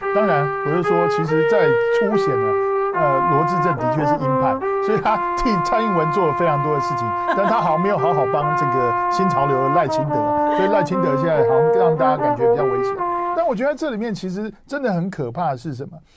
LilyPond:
\new Staff \with { instrumentName = "trombone" } { \time 4/4 \tempo 4 = 143 g'2 gis'4 ais'4~ | ais'4 g'2 f'4~ | f'4 dis'8 d'8 c'4 g'4 | f'1~ |
f'2. g'4 | f'2.~ f'8 dis'8 | d'2 c'4 ais4~ | ais8 c'8 d'8 ais8 g'4 f'4 | }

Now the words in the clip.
当然，我就说，其实，在凸显了。呃，罗志正的确是鹰派，所以他替蔡英文做了非常多的事情， 但他好像没有好好帮这个新潮流的赖清德，所以赖清德现在好像让大家感觉比较危险。但我觉得这里面其实真的很可怕的是什么？